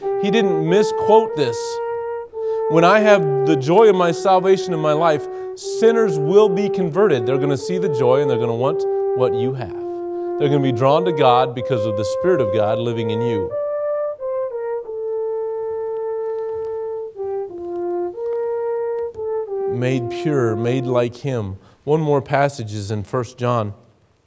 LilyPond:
\new Staff \with { instrumentName = "horn" } { \time 4/4 \tempo 4 = 91 g'4 a'4 ais'4. a'8~ | a'8 g'4 fis'2~ fis'8~ | fis'8 g'2 fis'4 a'8~ | a'4 g'4. f'4.~ |
f'8 ais'4 c''2 ais'8~ | ais'8 d''4 c''8 ais'8 a'4.~ | a'2 g'8 f'4 ais'8~ | ais'4 a'8 g'8 f'2 | }